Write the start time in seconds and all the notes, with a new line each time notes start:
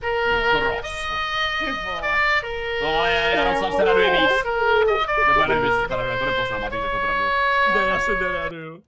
0.02 A#4
0.82 D#5
2.02 D5
2.42 A#4
3.86 C5
4.44 A#4
4.87 D#5
5.07 D5
5.47 A#4
5.89 C5
6.70 C#5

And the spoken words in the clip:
Ty No. kroso. Ty vole. No ale Jaroslav se raduje víc. Nebo já nevím, jestli se raduje, to nepoznám, abych řekl pravdu. Ne, já se neraduju.